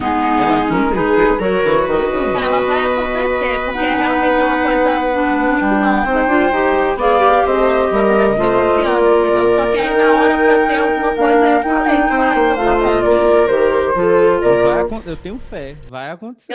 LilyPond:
<<
  \new Staff \with { instrumentName = "flute" } { \time 4/4 \tempo 4 = 129 gis'4. ais'8 b'4 cis''4 | dis''1 | fis''1 | g''2. f''4 |
dis''2. d''4~ | d''4 g''2. | f''4 g''2 f''8 dis''8 | d''4 c''2 d''4 | }
  \new Staff \with { instrumentName = "viola" } { \time 4/4 dis'2 gis'4 ais'4 | b'1~ | b'1~ | b'4 c''2 d''4 |
c''4 ais'4 c''4 ais'4~ | ais'1~ | ais'2 c''2 | ais'2 a'4 ais'4 | }
  \new Staff \with { instrumentName = "clarinet" } { \time 4/4 b4. cis'8 dis'4 fis'4~ | fis'1 | dis'2. d'4~ | d'4 dis'8 f'8 g'4 gis'8 g'8~ |
g'2 f'2~ | f'4 dis'2. | d'4 dis'2 f'4~ | f'4 g'4 f'2 | }
  \new Staff \with { instrumentName = "bassoon" } { \time 4/4 gis2. fis8 e8 | dis8 cis8 b,2.~ | b,8 b2.~ b8 | g4 c'8 d'8 dis'4 b4 |
c'4 g4 a4 ais4 | ais,4 dis2. | ais4 dis'8 d'8 c'8 ais8 a4 | ais4 dis4 f4 ais4 | }
>>